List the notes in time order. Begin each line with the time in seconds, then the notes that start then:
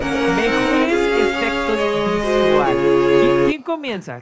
0.00 A#3 C#4 A#4 F#5
0.44 C4 D#4
0.88 C#4 F4 G#4 F5
1.10 F#4
1.32 G#4 C#5
1.76 G#3 D#5
2.22 F#4 C5
2.64 C#3 F4 G#4 C#5